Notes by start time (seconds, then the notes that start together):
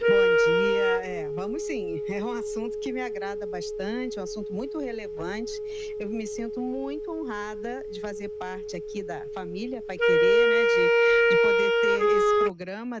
0.00 A#4
1.00 G#4
9.99 A#4
11.98 G#4